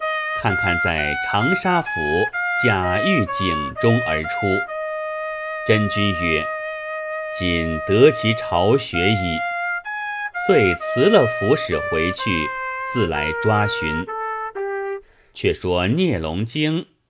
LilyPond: \new Staff \with { instrumentName = "trumpet" } { \time 4/4 \tempo 4 = 128 dis''4 f''4 fis''4 f''8 fis''8 | gis''4 f''4 dis''4 cis''4 | dis''4 f''4 dis''2~ | dis''1~ |
dis''2. f''4~ | f''4 gis''4 f''4 dis''4~ | dis''4 d''4 c''2 | ais'2 a'4 g'4 | }